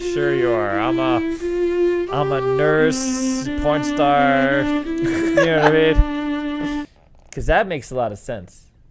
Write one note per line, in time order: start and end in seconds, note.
0.00 0.69 F4
0.71 1.39 E4
1.40 2.07 F4
2.07 2.76 G4
2.77 3.45 C4
3.45 4.14 D4
4.15 4.49 C4
4.49 4.84 D4
4.84 5.50 E4
5.50 6.85 D4